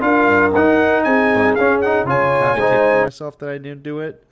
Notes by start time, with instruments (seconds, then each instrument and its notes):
0.00 tuba D4, trombone F4, horn A#4, trumpet F5
0.54 tuba D#4, trombone D#4, trumpet F#5
1.03 tuba C4, horn G#4, trumpet G#5
1.54 tuba C#4, trombone C#4, trumpet F5
1.81 trombone D#4, trumpet F#5
2.04 tuba C#3, trombone F4, horn C#5, trumpet G#5
2.55 tuba G#3, trombone D#4, horn C5